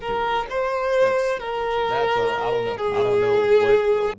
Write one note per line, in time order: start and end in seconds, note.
0.00 0.46 A#4
0.49 1.39 C5
1.39 2.77 A#4
2.77 4.14 G#4